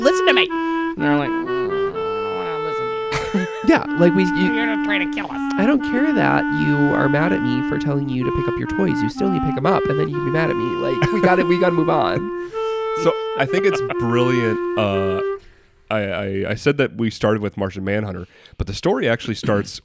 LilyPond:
\new Staff \with { instrumentName = "clarinet" } { \time 4/4 \tempo 4 = 125 fis'4 e'4 d'8 e'8 fis'8 g'8 | a'1 | d'2. cis'4 | d'1~ |
d'4 f'4 dis'8 d'8 c'4 | g'4 f'2.~ | f'2 a'2 | g'4 f'2 g'4 | }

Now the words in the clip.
Listen to me. And they're like, "Mm, I don't want to listen to you. yeah, like we you, You're trying to try to kill us. I don't care that you are mad at me for telling you to pick up your toys. You still need to pick them up, and then you can be mad at me. Like we got to we got to move on. So I think it's brilliant. Uh, I, I I said that we started with Martian Manhunter, but the story actually starts